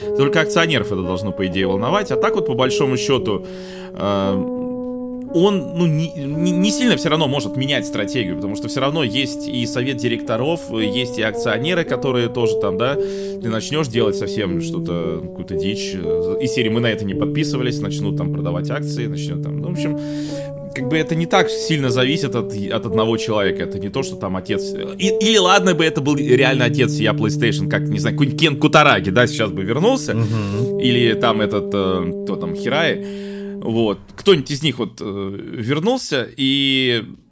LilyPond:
\new Staff \with { instrumentName = "tuba" } { \time 4/4 \tempo 4 = 57 gis4 cis'8 b8 a8 gis8 fis4 | b4 cis'4 d'2~ | d'4.~ d'16 cis'8 b8 ais8 b8 a16~ | a16 g8 fis8 g8 e8 fis8 g8 a8.~ |
a16 d2~ d8 d'8 cis'8 b16~ | b16 a8 g4 a8 g8 fis8 g8 a16~ | a8. d2.~ d16~ | d4 g2. | }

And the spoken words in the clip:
Только акционеров это должно, по идее, волновать. А так вот, по большому счету, а, он ну, не, не сильно все равно может менять стратегию, потому что все равно есть и совет директоров, есть и акционеры, которые тоже там, да, ты начнешь делать совсем что-то, какую-то дичь, и серии мы на это не подписывались, начнут там продавать акции, начнет там, ну, в общем, как бы это не так сильно зависит от, от одного человека, это не то, что там отец, и, или ладно бы это был реально отец я PlayStation, как, не знаю, какой-нибудь Кен Кутараги, да, сейчас бы вернулся, угу. или там этот, э, кто там, Хирай, вот. Кто-нибудь из них вот э, вернулся, и